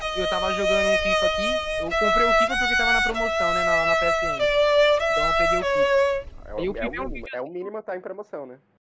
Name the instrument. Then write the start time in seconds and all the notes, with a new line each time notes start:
violin
0.00 D#5
1.91 E5
2.49 F#5
3.14 E5
4.39 D5
4.99 E5
5.61 C#5